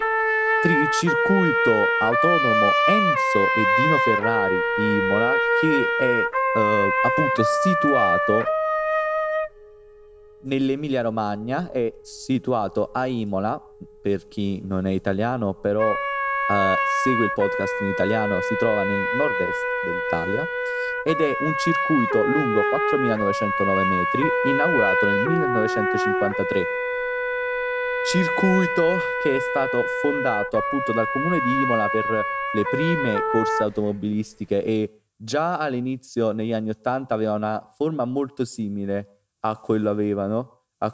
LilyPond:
\new Staff \with { instrumentName = "trumpet" } { \time 4/4 \tempo 4 = 57 a'4 ais'4 d''4 c''4 | ais'2 c''4 d''4 | dis''4 gis'2.~ | gis'2. cis''4~ |
cis''8 b'2.~ b'8 | cis''4 gis'4 cis''4 b'4 | fis'4 b'2.~ | b'4 cis''2 b'8 a'8 | }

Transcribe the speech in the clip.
Circuito autonomo Enzo e Dino Ferrari di Imola che è eh, appunto situato nell'Emilia Romagna, è situato a Imola, per chi non è italiano però Uh, segue il podcast in italiano, si trova nel nord-est dell'Italia ed è un circuito lungo 4.909 metri, inaugurato nel 1953 circuito che è stato fondato appunto dal comune di Imola per le prime corse automobilistiche e già all'inizio negli anni Ottanta aveva una forma molto simile a quello avevano, a